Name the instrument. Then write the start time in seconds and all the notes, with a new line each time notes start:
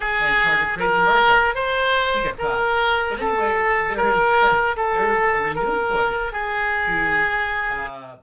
oboe
0.00 G#4
0.79 A#4
1.54 C5
2.38 A#4
3.20 A4
3.97 A#4
4.76 A4
5.55 A#4
6.32 G#4